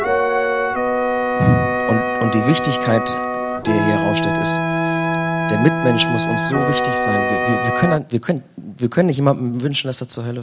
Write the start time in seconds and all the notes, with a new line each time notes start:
0.00 A#3 F#4 C#5 F#5
0.73 B3 B4 D#5
3.64 E3 E4 G#5
6.51 B3 F#4 D#5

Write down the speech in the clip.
und, und die Wichtigkeit, die er hier herausstellt, ist, der Mitmensch muss uns so wichtig sein. Wir, wir, wir, können, wir, können, wir können nicht jemandem wünschen, dass er zur Hölle